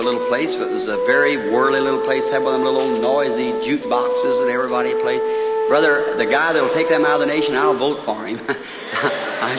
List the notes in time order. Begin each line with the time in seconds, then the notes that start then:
0.00 B4
0.44 F#4
0.91 B4
1.35 A4
3.80 B4
4.66 A4
6.44 B4
7.34 A4
7.58 G4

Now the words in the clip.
a little place. but It was a very whirly little place, had one of them little noisy jute boxes that everybody played. Brother, the guy that will take them out of the nation, I'll vote for him. I